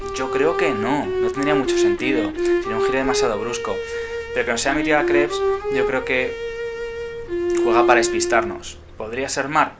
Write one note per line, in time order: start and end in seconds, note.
0.00 0.99 G4
1.01 1.34 F#4
1.34 1.65 G4
1.65 1.98 F4
1.99 2.32 D#4
2.35 2.63 F4
2.63 2.96 G4
3.01 3.31 G#4
3.31 4.63 A#4
4.65 4.98 D#4
4.99 5.28 F4
5.28 5.60 G4
5.60 5.93 G#4
5.96 7.28 A#4
7.28 8.60 F4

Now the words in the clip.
Yo creo que no, no tendría mucho sentido. Sería un giro demasiado brusco. Pero que no sea mi tía Krebs, yo creo que juega para despistarnos. ¿Podría ser Marp?